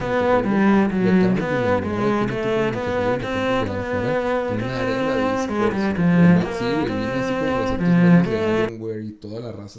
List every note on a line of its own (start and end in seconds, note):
0.00 0.44 B3
0.44 0.90 G3
0.90 1.36 F#3
1.39 1.82 B3
1.82 2.28 G#3
2.29 2.73 A3
2.73 3.19 B3
3.22 3.66 C4
3.66 4.58 B3
4.60 5.48 C4
5.48 5.71 G#3
5.72 5.95 G3
5.97 6.41 F3
6.41 6.87 A#3
6.87 7.79 C4
7.79 8.24 F3
8.24 8.69 A3